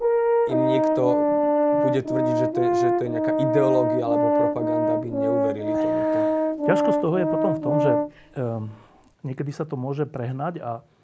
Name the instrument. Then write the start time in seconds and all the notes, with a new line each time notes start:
horn
0.00 A#4
0.50 D#4
1.00 D4
2.05 D#4
2.52 F4
3.04 D#4
4.05 D4
4.55 D#4
5.10 C#4
5.56 D#4
6.57 D4
7.11 D#4
7.61 D4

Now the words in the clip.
im niekto bude tvrdiť, že to, je, že to je nejaká ideológia alebo propaganda, aby neuverili tomuto. Ťažkosť toho je potom v tom, že um, niekedy sa to môže prehnať a